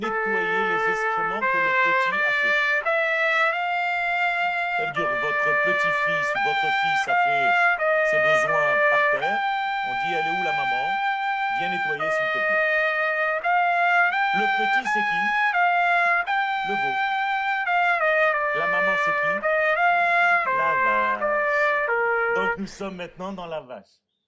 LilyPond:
\new Staff \with { instrumentName = "trumpet" } { \time 4/4 \tempo 4 = 85 a'2 c''4 d''4 | e''4 f''2 d''4~ | d''4 g''4 f''4 dis''4 | d''4 g''2.~ |
g''4 dis''2 f''4 | g''4 gis''4 f''4 g''4~ | g''4 f''8 dis''8 d''4. dis''8 | f''4 c''4 d''4 ais'4 | }